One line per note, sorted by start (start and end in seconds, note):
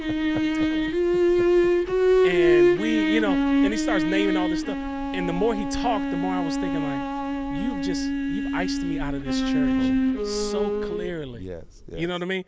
0.00 0.92 D#4
0.92 1.84 F4
1.87 2.30 F#4
2.30 2.77 F4
2.78 3.24 D#4
3.24 3.70 C#4
3.70 4.62 D#4
4.64 9.25 C#4
9.25 10.15 C4
10.15 11.07 G#3